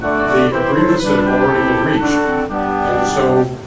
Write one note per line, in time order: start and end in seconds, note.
0.00 0.50 D3
0.00 0.48 A3
0.00 0.50 F#4
0.00 0.51 D5
0.48 0.76 E3
0.48 0.97 E4
0.48 0.74 G4
0.48 0.99 C5
0.74 1.01 F#3
0.74 0.98 A4
0.98 1.49 G3
0.98 1.51 D4
0.98 1.23 B4
0.98 1.46 B4
1.24 1.98 G4
1.46 1.98 C3
1.46 1.98 E4
1.46 2.46 A4
1.98 2.47 D3
1.98 2.23 D4
1.98 2.48 F#4
2.24 2.49 C4
2.47 3.45 G2
2.47 3.45 B3
2.47 3.45 D4
2.47 3.45 G4